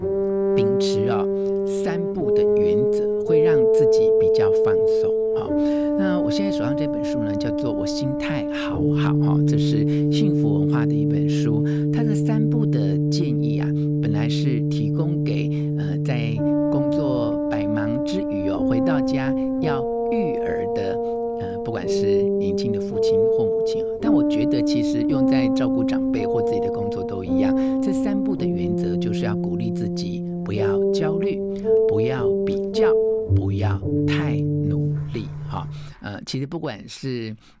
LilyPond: \new Staff \with { instrumentName = "tuba" } { \time 4/4 \tempo 4 = 55 g2 gis4 a4~ | a4 d'2. | d1~ | d2. d'4~ |
d'4 c'4 ais2 | g4 a4 d'4 c'4 | ais4 c'4 f2 | g4 a8 g8 a8 g,8 d4 | }